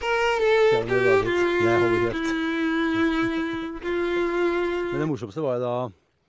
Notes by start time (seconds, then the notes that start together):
0.01 A#4
0.39 A4
0.88 G4
1.25 F4
2.12 E4
3.82 F4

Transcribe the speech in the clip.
Tell me about it. Jeg holder kjeft. Men det morsomste var jo da